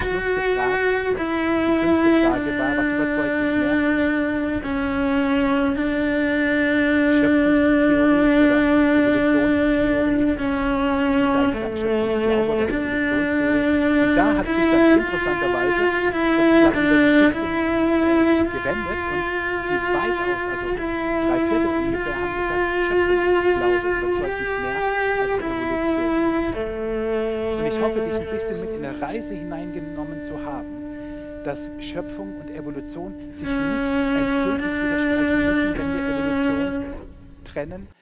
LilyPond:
\new Staff \with { instrumentName = "cello" } { \time 4/4 \tempo 4 = 52 fis'4 e'4 d'2 | cis'4 d'2.~ | d'4 cis'4 a4 d'4~ | d'8 e'8 f'4 e'8 d'8 e'4 |
f'2 e'4 f'4~ | f'4 g'4 e'4 a4~ | a4 d'2.~ | d'4 cis'4 d'4 cis'4 | }